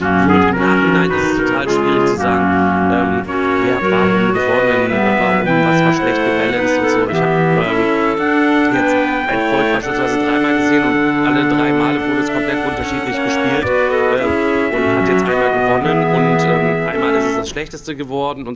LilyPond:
<<
  \new Staff \with { instrumentName = "trumpet" } { \time 4/4 \tempo 4 = 110 fis'8 gis'8 ais'4 b'8 ais'8 gis'4 | fis'2 cis''2 | dis''4 e''4 g''4 fis''4~ | fis''4 e''2 fis''4 |
g''2 fis''2~ | fis''2~ fis''8 e''8 fis''4~ | fis''4 d''8 dis''8 e''2 | dis''4 e''2. | }
  \new Staff \with { instrumentName = "clarinet" } { \time 4/4 cis'4 fis'2 f'4 | cis'2 fis'4 ais'4 | b'2. c''4 | b'8 a'8 g'4 a'2 |
b'4 cis''4 a'2~ | a'1 | cis''4 b'8 a'8 gis'4 fis'4~ | fis'4 gis'2 a'4 | }
  \new Staff \with { instrumentName = "clarinet" } { \time 4/4 ais8 b8 cis'4 dis'4 gis4 | ais2 cis'4 fis'4~ | fis'4 b4 e'2 | dis'4 b4 e'4 d'4~ |
d'4 e'4 d'2~ | d'1 | cis'4 fis'4 e'4 cis'4 | b2. cis'4 | }
  \new Staff \with { instrumentName = "cello" } { \time 4/4 fis,4 fis8 f8 dis8 b,8 cis4 | fis,2 ais4 fis4 | b4 g8 fis8 e4 a4 | b4 e4 cis'4 d'4 |
b4 a4 d'2 | d2 d'4. cis'8 | ais4 b4 cis'4 a8 fis8 | b8 b,8 e2 a4 | }
>>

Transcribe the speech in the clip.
wird. Im Nachhinein ist es total schwierig zu sagen, ähm, wer hat warum gewonnen, warum, was war schlecht gebalanced und so. Ich habe ähm, jetzt ein Volk beispielsweise dreimal gesehen und alle drei Male wurde es komplett unterschiedlich gespielt ähm, und hat jetzt einmal gewonnen und ähm, einmal ist es das Schlechteste geworden und